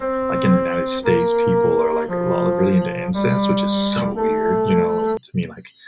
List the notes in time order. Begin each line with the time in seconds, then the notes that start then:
0.00 C4
1.03 A#3
2.08 F3
3.13 G3
4.14 A3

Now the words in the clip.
like in the United States, people are like a lot really into incest, which is so weird, you know. And to me, like